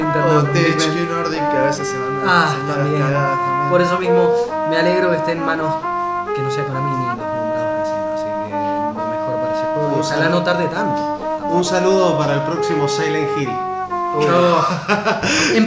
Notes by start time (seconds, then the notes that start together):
0.00 E4
0.43 G4
1.35 D4
1.77 G4
3.14 F4
4.03 A#3
4.48 D#4
5.36 C#4
5.60 D#4
5.82 F4
6.26 G#4
6.72 F4
7.18 D#4
8.50 D4
8.96 D#4
10.75 D4
11.21 D#4
11.41 D4
11.65 D#4
12.55 G#4
13.45 F#4
13.89 F4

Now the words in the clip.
interno. o. THQ Nordic que a veces se mandan Ah, también. cagadas también. Por eso mismo me alegro que esté en manos que no sea Konami ni los nombrados recién. Así que lo mejor para ese juego. Y Un ojalá saludo. no tarde tanto. Un saludo para el próximo Silent Hill. No. En